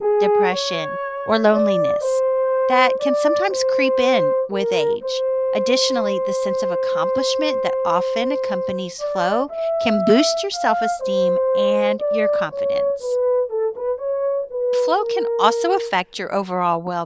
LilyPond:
\new Staff \with { instrumentName = "horn" } { \time 4/4 \tempo 4 = 120 gis'4 cis''2 d''4 | c''2 d''4 c''4~ | c''4 ais'4 c''2~ | c''1~ |
c''2 d''4 e''4~ | e''4 f''4 c''2 | d''4 cis''4 b'4 a'8 b'8 | cis''4 b'4 ais'2 | }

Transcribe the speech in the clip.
depression, or loneliness that can sometimes creep in with age. Additionally, the sense of accomplishment that often accompanies flow can boost your self esteem and your confidence. Flow can also affect your overall well